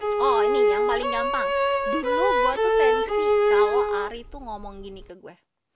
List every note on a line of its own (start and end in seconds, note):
0.00 1.01 G#4
1.01 2.03 C#5
2.03 2.54 B4
2.56 3.06 A4
3.08 4.10 G#4